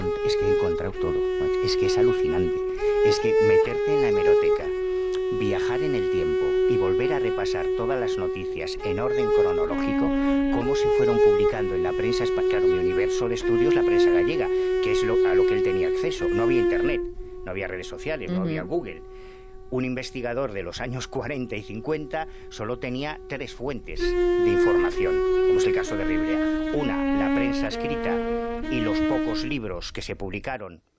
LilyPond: \new Staff \with { instrumentName = "viola" } { \time 4/4 \tempo 4 = 65 gis'4 fis'2 gis'8 a'8 | gis'4 fis'2.~ | fis'4. gis'4 cis'4 gis'8~ | gis'8 fis'2 f'4 fis'8~ |
fis'4. f'4 fis'4.~ | fis'1~ | fis'2 f'4 fis'4 | dis'4 cis'4 ais4 dis'4 | }